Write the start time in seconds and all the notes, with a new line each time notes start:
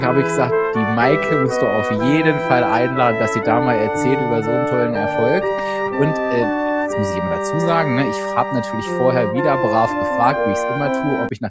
0.00 E3 E4 G#4 B4
0.46 A3 A4 C5
0.73 F#4 D5
0.97 G3 G4 B4 E5
1.25 A3
1.47 B3 F#4 D#5
1.97 E3 E4 G5
2.44 E4
2.92 C#4 A4 E5
3.42 D4 F#5
3.94 D3
4.41 D4 A4 D5
4.90 A#3 D4 G5
5.16 A3
5.41 G3 G4 A#5
5.91 C4 D#5 A5
6.38 D4 F#4 D5
6.88 G3 G4 A#5
8.85 F3 C5
9.34 F4 A5
9.59 E4
9.86 D4 D5
10.09 C4
10.31 A#3 G5
10.81 C4 E4 C5
11.07 A#4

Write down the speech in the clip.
Da habe ich gesagt, die Maike musst du auf jeden Fall einladen, dass sie da mal erzählt über so einen tollen Erfolg. Und äh, das muss ich immer dazu sagen, ne? ich habe natürlich vorher wieder brav gefragt, wie ich es immer tue, ob ich nach